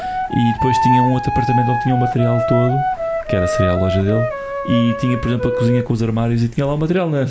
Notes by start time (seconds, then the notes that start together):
0.00 F#5
0.29 G#5
0.57 A5
1.08 G#5
1.87 F#5
2.17 E5
2.68 F#5
2.96 E5
3.25 D#5
3.75 E5
4.05 D#5
4.30 C#5
5.36 B4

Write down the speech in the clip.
e depois tinha um outro apartamento onde tinha o material todo, que era seria a loja dele, e tinha, por exemplo, a cozinha com os armários e tinha lá o material né,